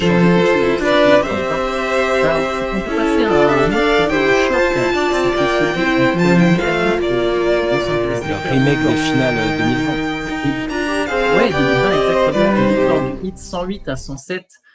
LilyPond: <<
  \new Staff \with { instrumentName = "violin" } { \time 4/4 \tempo 4 = 146 c''2 d''4 e''4~ | e''1 | d''8 e''8 f''4 g''4 a''4~ | a''4 g''2 a''8 g''8 |
f''4 d''2. | g''1~ | g''2 ais''4 f''4 | g''4 dis''4 d''8 c''4. | }
  \new Staff \with { instrumentName = "violin" } { \time 4/4 a'2 b'4 c''4~ | c''2. a'4~ | a'4 d''4 c''2 | d''2 c''2~ |
c''4 ais'2.~ | ais'1~ | ais'2. c''4 | d''4. c''8 b'4 g'4 | }
  \new Staff \with { instrumentName = "viola" } { \time 4/4 f'2. g'4~ | g'2. e'4 | f'8 g'8 a'4 g'4 f'4~ | f'2 e'4 f'8 e'8 |
f'1 | dis'1~ | dis'2 f'8 g'8 gis'4 | g'2 f'8 dis'4. | }
  \new Staff \with { instrumentName = "cello" } { \time 4/4 f4 f'8 e'8 d'4 c'4~ | c'2. cis'4 | d'2 e'4 f'8 e'8 | d'8 c'8 ais4 c'4 f4 |
a4 ais2 ais,4 | dis1~ | dis4 dis'4 d'4 c'4 | b4 c'4 g4 c4 | }
>>